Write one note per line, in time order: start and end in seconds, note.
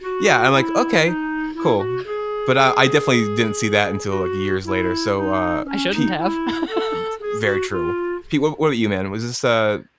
0.00 0.51 F#4
0.52 1.03 E4
1.03 1.53 D#4
1.53 1.76 E4
1.76 2.02 F#4
2.04 4.07 G#4
4.07 4.59 F#4
4.64 5.14 E4
5.14 5.63 D#4
5.63 5.89 C#4
5.91 6.16 D#4
6.17 6.67 E4
6.67 7.18 A4
7.19 7.41 G#4
7.41 7.67 F#4
7.69 8.21 F4